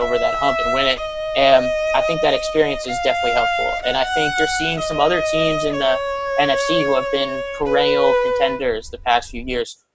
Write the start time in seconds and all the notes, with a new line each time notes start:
0.00 E5
0.97 D#5
2.87 F5
3.82 F#5
4.77 D#5
5.72 C#5
7.66 B4